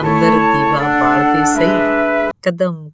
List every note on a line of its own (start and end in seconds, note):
0.00 0.79 A3
0.00 0.77 E4
0.00 0.79 C#5
0.00 0.78 A5
0.79 1.55 D4
0.79 2.31 D4
0.79 1.55 A4
0.79 1.55 F#5
1.55 2.31 G#3
1.55 2.31 B4
1.55 2.31 E5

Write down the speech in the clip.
ਅੰਦਰ ਦੀਵਾ ਬਾਲ ਤੇ ਸਹੀ ਕਦਮ